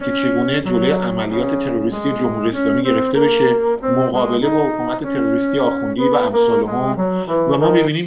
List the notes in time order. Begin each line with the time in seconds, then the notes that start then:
0.00 C#4
0.64 F#3
1.28 C#3
1.90 G#3
2.51 C#4
2.83 C4
3.14 A#3
3.81 C4
4.12 G#3
4.40 D#4
5.02 C#4
5.97 B3
6.32 A#3
6.66 G#3
6.96 F#3
7.26 E3
7.59 D#3